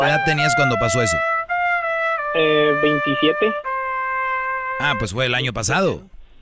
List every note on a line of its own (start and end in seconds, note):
0.00 0.37 G5
0.37 0.72 F5
0.72 1.45 E5
1.48 1.82 F5
1.82 2.17 E5
2.17 3.64 D5
3.64 5.10 C5